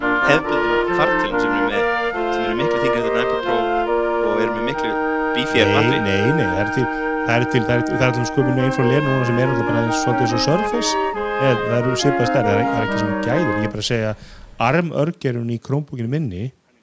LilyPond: <<
  \new Staff \with { instrumentName = "flute" } { \time 4/4 \tempo 4 = 140 d''2 c''4 ais'4 | f''2 d''4 dis''4 | f''4 d''2 g''4~ | g''1~ |
g''1~ | g''4 gis''2 g''4 | gis''4 ais''4 gis''4 dis''4 | f''2 dis''8 cis''8 c''4 | }
  \new Staff \with { instrumentName = "oboe" } { \time 4/4 f'4 ais'4 a'4 f'4 | d''4 c''4 ais'4 c''4~ | c''4 ais'2.~ | ais'1~ |
ais'1 | c''2 ais'2 | dis''8 c''8 cis''4 c''4. ais'8 | gis'4 ais'2 gis'4 | }
  \new Staff \with { instrumentName = "clarinet" } { \time 4/4 d'8 dis'8 f'4. dis'8 d'4 | ais'4 f'2 g'4 | f'2. dis'4~ | dis'1~ |
dis'1~ | dis'4. f'4. dis'4~ | dis'8 gis'4 g'8 gis'4. fis'8 | f'8 dis'8 cis'4 dis'2 | }
  \new Staff \with { instrumentName = "bassoon" } { \time 4/4 ais,8 c8 d8 dis8 f4 ais,4 | ais4 a4 ais2 | a4 ais4 ais,4 dis4~ | dis1~ |
dis2 dis'4. d'8 | c'8 ais8 gis4 cis'8 d'8 dis'8 cis'8 | c'8 gis8 dis'4 gis2 | cis'8 c'8 ais8 gis8 g4 gis4 | }
>>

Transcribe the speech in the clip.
hefðbundum fartölum sem eru, með, sem eru miklu þingri en iPad Pro og eru með miklu beefier nei, nei, nei, það er til það er til, það er, það er til sköpunu einn frá len núna sem er náttúrulega bara eins svolítið eins og Surface. Með, það eru svipaði stærri, það er, það er ekki sem er gæðin. Ég er bara að segja, arm örgerun í Chromebookinu minni,